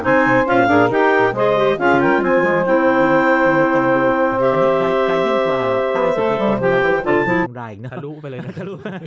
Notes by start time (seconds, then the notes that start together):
0.00 C4 D#4 C5 G#5
0.46 C#4 F4 F5
0.67 D4 G#4 A#4
0.90 D#4 G4 G5
1.32 G#3 G#4 C5 D#5
1.56 G4
1.77 C#4 F4 G#4 F5
2.00 A#4 G5
2.21 C4 C5 G#5
2.43 G#3
2.65 C4 E4 G5
4.38 G4 E5
5.93 B3
6.14 A3 A4
6.38 G3
6.59 F3 G4 G5
6.81 E3
7.03 D3 F4 A5
7.25 F3 E4